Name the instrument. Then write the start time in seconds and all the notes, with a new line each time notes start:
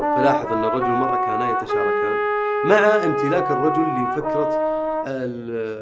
trombone
0.00 D4
0.43 E4
0.80 F#4
1.69 G#4
3.36 F#4
4.23 D#4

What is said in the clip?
فلاحظ أن الرجل والمرأة كانا يتشاركان مع امتلاك الرجل لفكرة ال-